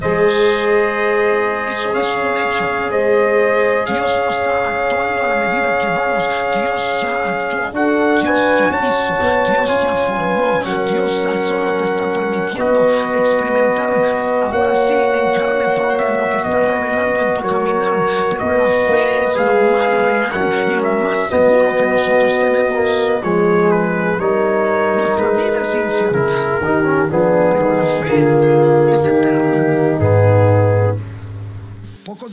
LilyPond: <<
  \new Staff \with { instrumentName = "trumpet" } { \time 4/4 \tempo 4 = 62 dis''2 f''4 dis''4 | f''1 | fis''8 gis''8 a''4 gis''4 fis''4~ | fis''4 dis''2 fis''4~ |
fis''8 e''8 dis''4 cis''4 dis''4 | f''4 fis''8 e''8 dis''2 | cis''8 b'8 cis''4 b'4 ais'4 | gis'2 g'4 gis'4 | }
  \new Staff \with { instrumentName = "horn" } { \time 4/4 c''2 cis''4 c''4 | cis''1 | a'8 b'8 cis''4. b'8 ais'4~ | ais'4 b'2 cis''4~ |
cis''4 b'4 ais'4 b'4~ | b'4 ais'4 fis'2 | gis'4 ais'4. gis'4 g'8 | d'8 dis'8 f'4 dis'2 | }
  \new Staff \with { instrumentName = "trombone" } { \time 4/4 gis'1~ | gis'1 | fis'2 f'4 cis'4~ | cis'4 fis'2.~ |
fis'1 | gis'4 cis'4 b4. ais8 | gis4 dis'2 e'8 dis'16 cis'16 | b4 ais2 b4 | }
  \new Staff \with { instrumentName = "tuba" } { \time 4/4 gis2 cis'4 gis4 | cis'1 | d'4 cis'8 b8 cis'4 fis4~ | fis4 b2 ais4~ |
ais4 b4 fis4 b8 ais8 | gis4 fis4 b2 | f4 g4 gis4 cis8 dis8 | f8 dis8 d4 dis4 gis,4 | }
>>